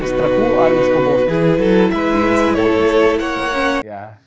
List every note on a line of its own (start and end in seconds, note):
0.00 1.26 B2
0.00 1.28 D#4
0.00 1.28 F#4
0.00 1.90 B4
1.26 1.57 E3
1.26 3.51 E4
1.26 1.59 G#4
1.57 1.89 F#3
1.57 1.91 A4
1.90 2.57 G#3
1.90 2.56 B4
1.90 2.53 E5
2.53 3.20 A3
2.53 3.19 A4
2.53 3.17 C#5
3.18 3.82 A#3
3.18 3.82 C#5
3.18 3.82 F#5
3.53 3.82 C#4